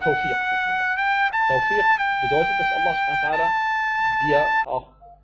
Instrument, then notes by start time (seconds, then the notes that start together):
trumpet
0.00 F#5
0.97 G5
1.32 A5
1.98 G5
3.32 A5